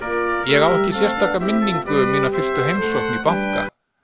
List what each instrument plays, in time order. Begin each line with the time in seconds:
0.00 double bass A#3, horn F4, trumpet A#4, oboe D5
0.47 double bass A3, horn G4, oboe E5
0.72 double bass G3
0.90 double bass A3, horn C4, trumpet A4, oboe F5
1.15 double bass B3, horn D4
1.38 double bass C4, horn E4, trumpet G4, oboe E5
1.61 horn F4, trumpet A4
1.84 double bass G3, horn G4, trumpet B4, oboe D5
2.30 double bass C4, trumpet C5, oboe E5
2.53 double bass B3
2.76 double bass A3, horn A4, oboe F#5
3.22 double bass G3, horn D4, trumpet B4, oboe G5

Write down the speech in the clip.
Ég á ekki sérstaka minningu um mína fyrstu heimsókn í banka